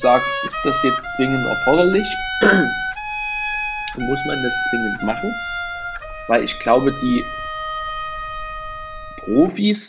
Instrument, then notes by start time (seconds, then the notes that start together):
oboe
0.00 C#5
0.51 D#5
1.03 F5
1.97 F#5
2.95 G#5
3.99 F#5
4.99 F5
6.00 D#5